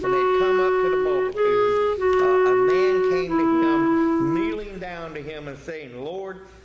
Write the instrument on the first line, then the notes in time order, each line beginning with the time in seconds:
clarinet
0.00 F#4
1.33 G#4
1.97 F#4
3.26 E4